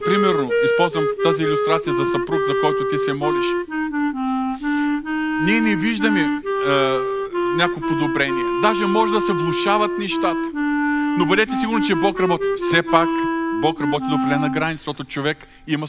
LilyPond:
\new Staff \with { instrumentName = "clarinet" } { \time 4/4 \tempo 4 = 131 gis'4 ais'4 gis'8 g'8 gis'4 | f'4 g'2 f'4 | dis'8 d'8 c'4 d'4 dis'4~ | dis'4 d'4 g'2 |
f'4 e'4 f'2~ | f'2 e'4 d'4~ | d'4 c'8 d'8 e'8 fis'8 g'8 f'8 | e'2 d'8 c'4. | }